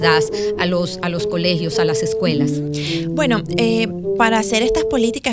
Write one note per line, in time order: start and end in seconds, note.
0.00 0.29 A3
0.31 0.57 G#3
0.57 1.14 F#3
1.16 1.71 G#3
1.71 2.29 A3
2.30 2.86 D3
2.86 3.44 E3
3.48 4.02 F3
4.02 4.60 G3
4.60 5.18 A3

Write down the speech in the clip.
das a los, a los colegios, a las escuelas? Bueno, eh, para hacer estas políticas